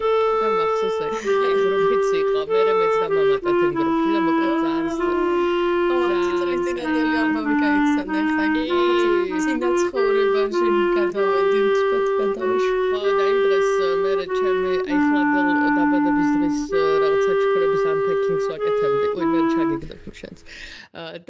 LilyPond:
\new Staff \with { instrumentName = "clarinet" } { \time 4/4 \tempo 4 = 97 a'2 g'2 | a'4 g'8 f'8 e'2 | f'2. dis'4 | d'4 dis'4 f'4 dis'8 f'8 |
g'4 f'4 g'2 | fis'4 g'2 fis'4 | d'2. g'4~ | g'2 gis'4 e'4 | }